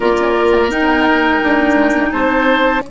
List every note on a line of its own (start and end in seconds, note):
0.00 0.69 A#3
0.00 0.70 F4
0.00 2.09 A#4
0.00 0.70 D5
0.69 1.40 D#4
0.69 2.81 D#4
0.69 2.11 G5
1.43 2.12 D4
2.11 2.81 C4
2.11 2.81 C5
2.11 2.81 A5